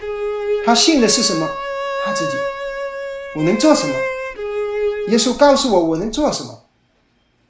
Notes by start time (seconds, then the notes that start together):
0.00 G#4
0.97 C#5
3.38 C5
4.35 G#4